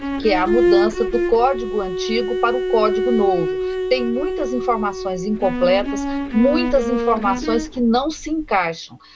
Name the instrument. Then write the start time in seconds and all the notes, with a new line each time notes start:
viola
0.00 C#4
0.23 D#4
0.45 F4
0.92 F#4
1.11 F4
1.35 F#4
5.40 B3
5.84 C#4
6.31 B3
6.76 A#3
7.23 B3
7.42 D#4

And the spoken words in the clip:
que é a mudança do código antigo para o código novo. Tem muitas informações incompletas, muitas informações que não se encaixam.